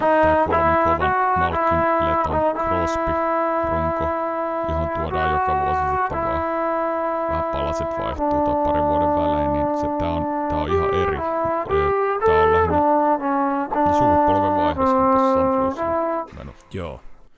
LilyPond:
\new Staff \with { instrumentName = "trombone" } { \time 4/4 \tempo 4 = 118 dis'4 e'4 fis'4 e'4~ | e'8 dis'8 e'2.~ | e'2 fis'2 | e'1 |
d'1~ | d'4 g'4 e'4 g'4 | a'4 d'4 cis'4 d'4~ | d'4 c'2 e'4 | }